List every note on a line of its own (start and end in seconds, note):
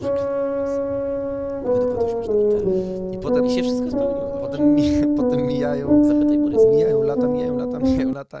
0.01 1.64 C#4
1.64 1.96 B3
1.96 2.27 A#3
2.27 2.59 G#3
2.63 3.26 F#3
3.26 3.91 B3
3.92 4.57 C#4
4.57 5.18 D4
5.18 5.84 B3
5.87 6.52 D4
6.53 7.15 A3
7.15 7.81 B3
7.81 8.13 C4